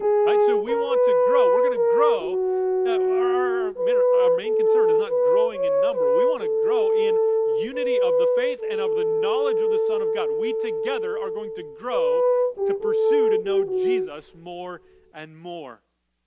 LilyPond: \new Staff \with { instrumentName = "horn" } { \time 4/4 \tempo 4 = 136 gis'4. ais'8 b'2 | ais'4 fis'2.~ | fis'8 b'4. a'4. b'8~ | b'8 cis''4 b'4 a'4.~ |
a'4. b'2 a'8~ | a'1~ | a'2. b'4~ | b'8 g'8 a'4. g'8 fis'4 | }